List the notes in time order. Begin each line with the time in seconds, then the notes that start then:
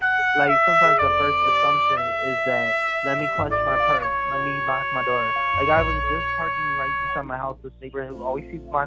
0.00 F#5
0.48 E5
0.98 D5
1.97 E5
3.50 D5
4.00 C#5